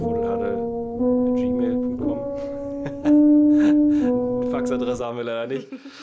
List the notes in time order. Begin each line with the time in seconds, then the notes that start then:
0.00 A#3
0.98 B3
2.02 C#4
3.02 D4
4.00 B3